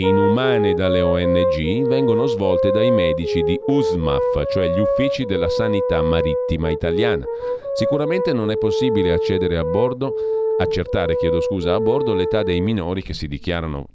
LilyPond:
\new Staff \with { instrumentName = "horn" } { \time 4/4 \tempo 4 = 150 ais'4 gis'4 cis''4 c''4 | ais'2 c''2 | gis'4 a'4 b'4 cis''4~ | cis''4 b'2.~ |
b'8 a'8 gis'4 ais'8 b'8 cis''4 | b'4 a'2. | b'4 a'2 b'4~ | b'4 a'2. | }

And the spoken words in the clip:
inumane dalle ONG vengono svolte dai medici di USMAF, cioè gli uffici della sanità marittima italiana. Sicuramente non è possibile accedere a bordo, accertare, chiedo scusa, a bordo l'età dei minori che si dichiarano